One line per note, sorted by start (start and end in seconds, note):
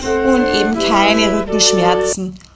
0.00 0.75 A3
0.00 0.36 C4
0.00 0.71 C5
0.00 0.74 F#5
0.39 0.72 D4
0.72 1.46 G3
0.72 1.44 E4
0.72 1.46 B4
0.72 1.45 E5
1.46 2.13 F#3
1.46 2.13 F#4
1.46 2.13 A4
1.46 2.13 D5